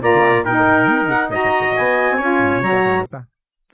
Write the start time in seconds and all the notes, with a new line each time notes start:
0.00 A#3 F4 D5 A#5
0.44 D#4 A#4 G5
1.08 F#5
1.30 F#4 D#5 A#5
1.76 B3 G#5
2.10 C4
2.17 C#4 F4 C#5
2.62 F#3 F#4 A#5